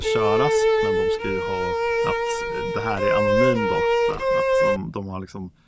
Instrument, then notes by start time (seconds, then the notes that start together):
violin
0.03 A4
1.18 A#4
2.97 C5
3.54 A#4
4.19 C5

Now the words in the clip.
köras, men de ska ju ha att eh, det här är anonym data. Att de, de har liksom